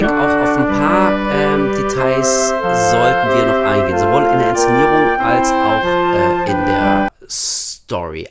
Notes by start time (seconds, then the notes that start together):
0.00 D3 D4 F#4 D5
0.67 G3 B4
1.31 G4
1.95 C4 C5 E5
2.57 F3 A4 F5
3.24 C4 G4 E5
3.88 A3 F4 F5
4.53 A#3 D5 G5
5.16 C4 E4 C5
5.81 F3 F4 A5
6.45 D4 B4 G5
6.79 G3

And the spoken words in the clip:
denke auch auf ein paar ähm, Details sollten wir noch eingehen, sowohl in der Inszenierung als auch äh, in der Story.